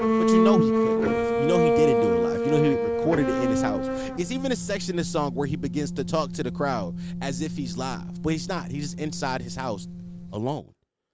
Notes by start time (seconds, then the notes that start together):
0.00 A3
1.05 A#3
3.15 C4
4.16 F3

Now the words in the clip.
But you know he couldn't have. You know he didn't do it live. You know he recorded it in his house. It's even a section of the song where he begins to talk to the crowd as if he's live. But he's not. He's just inside his house alone.